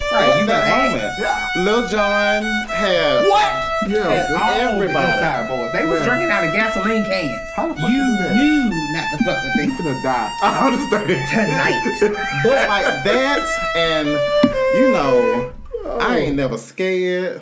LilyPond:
\new Staff \with { instrumentName = "violin" } { \time 4/4 \tempo 4 = 124 d''4 e''4 fis''2 | g''4 fis''8 e''8 d''4 e''4 | fis''2 g''4 e''4~ | e''1 |
fis''2 a''4 g''4 | ais''2. a''4~ | a''4 g''2 e''4~ | e''4 d''4 c''4 b'4 | }